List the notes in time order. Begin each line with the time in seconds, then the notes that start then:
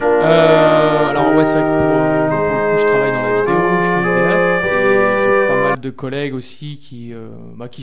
0.00 A#3 D4 F4 A#4
1.15 D#3 D#4 G4
2.30 G#3 G#4 C5
3.45 F3 F4 D5
4.03 G#4 C5
4.62 G3 G4 B4
5.49 F4